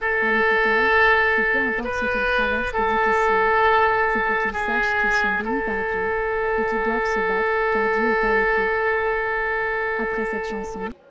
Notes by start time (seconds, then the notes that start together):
0.01 A4
1.83 B4
2.73 A4
4.52 G#4
5.44 A4